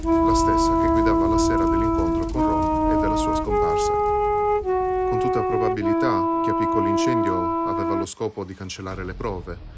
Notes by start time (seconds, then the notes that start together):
0.00 E4
2.31 D#4
3.45 G#4
4.60 F#4
5.76 E4